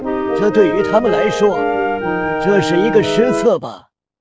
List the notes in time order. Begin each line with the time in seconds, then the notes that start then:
0.00 C4 D#4 G4 D#5
0.28 A#3
0.49 G#3 C5
0.74 G3 A#4
1.01 G#3 G#4 C5
1.27 A#3
1.49 G#3 D4 A#4 F5
1.73 G3
2.00 F3 D#4 G5
2.24 D#3
2.99 G#3 B4 E5
3.24 E4